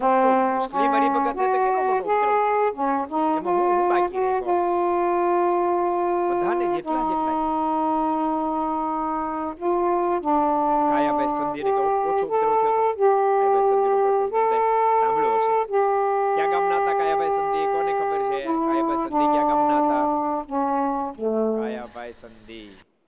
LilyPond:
\new Staff \with { instrumentName = "saxophone" } { \time 4/4 \tempo 4 = 88 c'4 cis'4 fis'4 gis'4 | cis'8 dis'8 f'4 fis'8 f'4.~ | f'2 dis'2~ | dis'2 f'4 d'4~ |
d'4 g'4 a'4 g'4~ | g'4 a'2 g'4~ | g'2. e'4 | d'2 cis'4 a4 | }